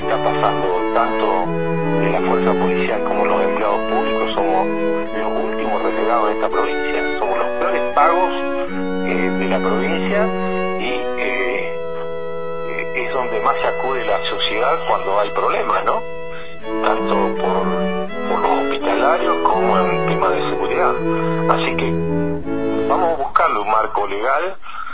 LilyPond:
<<
  \new Staff \with { instrumentName = "violin" } { \time 4/4 \tempo 4 = 83 d''4 cis''4 b'4 a'4 | b'4 cis''4 b'4 cis''4~ | cis''4 fis''4 gis''2 | fis''2 cis''4 dis''4 |
e''1~ | e''2. cis''4 | d''4 e''4 d''4 cis''4 | b'2. a'4 | }
  \new Staff \with { instrumentName = "horn" } { \time 4/4 a'2 gis'4 fis'4 | e'1 | a'2 d''4 cis''4 | ais'2. b'4~ |
b'1~ | b'2. a'4~ | a'4 gis'4 fis'8 gis'8 a'4~ | a'2 gis'4 e'4 | }
  \new Staff \with { instrumentName = "saxophone" } { \time 4/4 fis'4 e'4. d'8 cis'4 | b4 a4 e4 a4 | e'4 fis'2 f'4 | cis'2 fis'2 |
gis'1~ | gis'2. e'4 | fis'4 b8 cis'8 d'8 e'8 fis'4~ | fis'4 e'4. d'8 cis'4 | }
  \new Staff \with { instrumentName = "cello" } { \time 4/4 d4 a4 e4 fis4 | gis4 a4 gis4 a4~ | a4 d'4 b4 cis'4 | fis2. b4 |
e1~ | e2. a8 g8 | fis4 gis8 ais8 b4 fis8 e8 | d8 b,8 e4 e,4 a,4 | }
>>